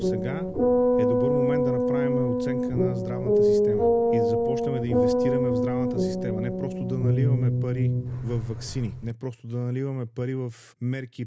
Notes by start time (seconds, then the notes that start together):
0.00 F#3
0.57 B3
2.76 F#3
3.24 G#3
3.78 A#3
4.91 B3
5.95 F#3
7.01 B2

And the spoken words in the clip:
Сега е добър момент да направим оценка на здравната система и да започнем да инвестираме в здравната система. Не просто да наливаме пари в вакцини, не просто да наливаме пари в мерки и